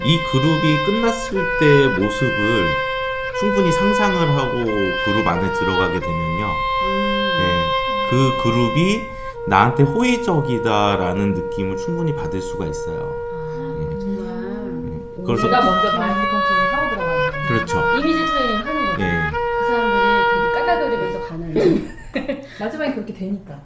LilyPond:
\new Staff \with { instrumentName = "oboe" } { \time 4/4 \tempo 4 = 90 c''2 b'4 c''4~ | c''4 b'2 c''4 | ais'4 c''2.~ | c''2 ais'2~ |
ais'1~ | ais'2. dis''4 | cis''4. b'8 cis''8 ais'8 dis''4 | cis''8 gis'8 ais'2. | }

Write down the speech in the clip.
이 그룹이 끝났을 때의 모습을 충분히 상상을 하고 그룹 안에 들어가게 되면요. 음. 예, 그 그룹이 나한테 호의적이다라는 느낌을 충분히 받을 수가 있어요. 아, 예. 정말 예. 그래서 제가 먼저 마인드 컨트롤을 하고 들어가는 거예요. 그렇죠. 이미지 트레이닝을 하는 거죠. 예. 그 사람들이 되게 깔깔거리면서 가는. 마지막에 그렇게 되니까.